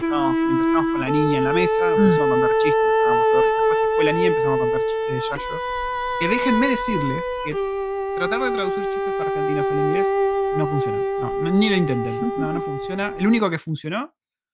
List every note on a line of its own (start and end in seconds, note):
0.00 1.05 E4
1.05 5.34 A4
5.36 7.50 B4
7.52 13.39 G4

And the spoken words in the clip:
estábamos, mientras estábamos con la niña en la mesa, nos Mm. pusimos a contar chistes, nos cagamos todo de risa. Después se fue la niña y empezamos a contar chistes de Yayo. Que déjenme decirles que tratar de traducir chistes argentinos al inglés no funciona. No, no, ni lo intenten. No, no funciona. El único que funcionó